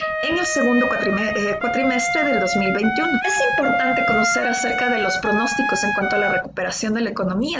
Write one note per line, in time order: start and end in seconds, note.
0.00 1.60 D#5
1.60 2.81 F5
2.82 3.22 F#5
3.22 3.62 G#5
3.62 4.41 F5
4.41 5.22 F#5
5.22 6.01 G#5
6.01 6.41 F#5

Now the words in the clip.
en el segundo eh, cuatrimestre del 2021. Es importante conocer acerca de los pronósticos en cuanto a la recuperación de la economía